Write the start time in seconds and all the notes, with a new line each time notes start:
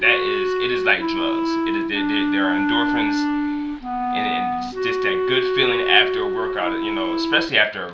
0.00 F#4
0.98 E4
1.91 D4
3.79 B3
4.72 F#4
6.59 E4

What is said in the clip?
That is it is like drugs. It is there, there, there are endorphins and, and just, just, that good feeling after a workout, you know, especially after a